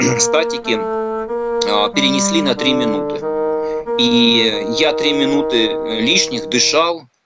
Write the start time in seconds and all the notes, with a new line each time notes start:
0.00 A#3
0.63 A3
1.27 A#3
1.92 G3
2.55 D3
3.19 D#3
3.84 A#3
4.49 D#3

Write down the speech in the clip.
статике э, перенесли на 3 минуты. И я 3 минуты лишних дышал,